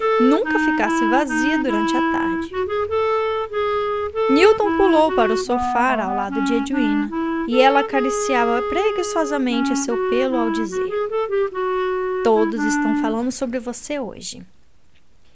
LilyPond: \new Staff \with { instrumentName = "clarinet" } { \time 4/4 \tempo 4 = 146 a'4 dis'4 e'4 dis'4 | e'2 fis'8 gis'8 a'4~ | a'8 gis'4. a'4~ a'16 e'8.~ | e'16 fis'4 b4 a8 b8 cis'8.~ |
cis'16 d'4 e'4 a'4 gis'8.~ | gis'2. cis'4 | fis'4 e'4 fis'8 gis'8 a'8 g'8 | fis'2 e'8 d'4. | }